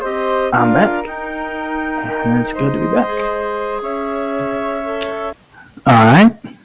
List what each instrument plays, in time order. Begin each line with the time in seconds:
0.00 bassoon C4, clarinet G4 D#5, flute C5
0.52 bassoon D4, clarinet F4 F5, flute A#4
1.04 clarinet D#4 G5, bassoon D#4
2.05 bassoon D#3
2.52 bassoon G#3, flute C5, clarinet D#5
3.05 clarinet G#4
3.81 bassoon C#4, flute C#5, clarinet E5
4.83 clarinet A4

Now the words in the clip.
I'm back, and it's good to be back. All right,